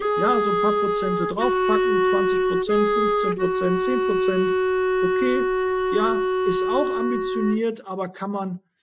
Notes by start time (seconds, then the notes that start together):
0.00 G#4
1.38 F#4
2.66 G#4
3.36 F#4